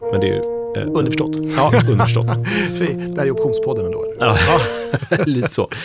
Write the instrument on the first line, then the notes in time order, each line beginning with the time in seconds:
tuba
0.01 A#3
0.81 D#3
1.66 A#2
2.50 F3
3.32 A3
4.18 A#3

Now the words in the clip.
Men det är ju, eh, underförstått. Ja, underförstått. det här är optionspodden ändå. Ja, lite så.